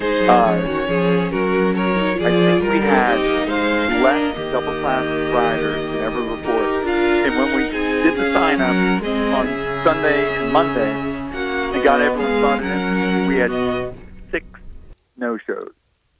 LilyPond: <<
  \new Staff \with { instrumentName = "violin" } { \time 4/4 \tempo 4 = 138 c''4 cis''2 ais'4 | cis''4 d''4 ais'4 dis''4 | f''4. dis''2~ dis''8~ | dis''2.~ dis''8. f''16~ |
f''8. fis''4 gis''4 f''4 fis''16~ | fis''8. dis''4 e''2~ e''16~ | e''2 fis''4 dis''4 | f''4 fis''2 dis''4 | }
  \new Staff \with { instrumentName = "violin" } { \time 4/4 gis'4. fis'8 gis'4 fis'4 | ais'4 gis'4 ais'8 a'8 g'4 | c''4 ais'4 g'2~ | g'2~ g'8. ais'4~ ais'16~ |
ais'4.~ ais'16 gis'2 ais'16~ | ais'8. gis'2.~ gis'16~ | gis'2 fis'2 | gis'4 ais'2 fis'4 | }
  \new Staff \with { instrumentName = "viola" } { \time 4/4 dis'4 cis'2.~ | cis'8 dis'8 f'4. d'8 dis'4~ | dis'4 d'4 ais2~ | ais2~ ais8. g'4 f'16~ |
f'8. dis'2 cis'4~ cis'16~ | cis'8. c'4 cis'2~ cis'16~ | cis'2. b4~ | b4 cis'2 b4 | }
  \new Staff \with { instrumentName = "cello" } { \time 4/4 gis8 fis8 f8 dis8 f4 fis4~ | fis4 f4 g4 c'8 ais8 | gis4 ais4 dis2~ | dis2~ dis8. dis'4 d'16~ |
d'8. dis'4 c'4 cis'4 fis16~ | fis8. gis4 cis2~ cis16~ | cis2 ais4 b4 | gis4 fis2 b,4 | }
>>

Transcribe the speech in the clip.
Uh, I think we had less double class riders than ever before. And when we did the sign up on Sunday and Monday and got everyone slotted in, we had six no shows.